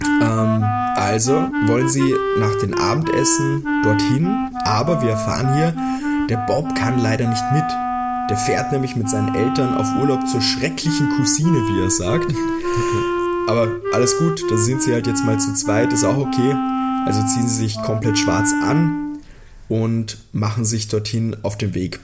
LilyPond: \new Staff \with { instrumentName = "clarinet" } { \time 4/4 \tempo 4 = 100 d'8 a8 b4 c'8 d'8 e'16 f'16 g'8~ | g'8 f'8 e'4 d'4 c'8 b8 | a4 b8 c'8 d'8 b8 c'4 | b2. c'4~ |
c'2 d'4 e'4 | f'8 e'8 f'2 g'4 | f'8 dis'8 cis'4 d'4 c'4~ | c'4. a8 d'2 | }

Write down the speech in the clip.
Ähm, also wollen sie nach dem Abendessen dorthin, aber wir erfahren hier, der Bob kann leider nicht mit. Der fährt nämlich mit seinen Eltern auf Urlaub zur schrecklichen Cousine, wie er sagt. Okay. Aber alles gut, da sind sie halt jetzt mal zu zweit, ist auch okay. Also ziehen sie sich komplett schwarz an und machen sich dorthin auf den Weg.